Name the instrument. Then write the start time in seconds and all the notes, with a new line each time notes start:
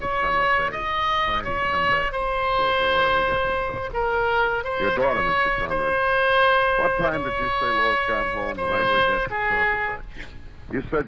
oboe
0.00 C#5
0.71 D#5
1.44 C#5
2.12 C5
3.93 A#4
4.64 C5
5.01 C#5
5.69 C5
7.12 C#5
8.56 C5
9.30 G#4